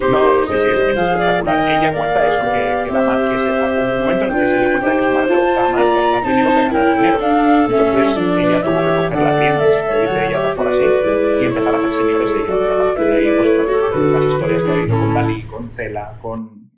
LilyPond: <<
  \new Staff \with { instrumentName = "flute" } { \time 4/4 \tempo 4 = 125 c''4 dis''4 f''4 g''4 | f''2 e''2~ | e''4 g''2 a''4 | ais''4 a''4 g''4 f''4 |
e''4 d''4 e''4 fis''4 | e''4 fis''8 e''8 d''2 | cis''2 d''4 e''8 d''8 | cis''4 b'2 a'4 | }
  \new Staff \with { instrumentName = "clarinet" } { \time 4/4 g'4 c''4. d''8 dis''4 | d''2 c''2~ | c''4 b'4 c''2 | d''4 c''4 ais'8 a'4.~ |
a'4. b'8 cis''4 d''4~ | d''8 cis''4. b'2 | a'2. b'4~ | b'8 a'4. gis'4 e'4 | }
  \new Staff \with { instrumentName = "viola" } { \time 4/4 dis'2 gis'4 ais'4~ | ais'8 gis'8 g'2.~ | g'4 f'4 g'4 f'4~ | f'4 dis'4 e'4 d'4 |
cis'4 d'4 g'4 a'4~ | a'4. g'8 fis'4 e'4~ | e'2 fis'4 e'4~ | e'8 fis'16 g'16 fis'4 e'8 d'8 cis'4 | }
  \new Staff \with { instrumentName = "tuba" } { \time 4/4 c'8 ais8 gis8 g8 f4 dis4 | ais4 b4 c'2~ | c'4 d'4 dis'4 f'4 | ais4 c'4 cis'4 d'4 |
a8 g8 f4 e4 d4 | a4 fis4 b8 a8 gis4 | a4. gis8 fis4 gis4 | a4 d4 e4 a,4 | }
>>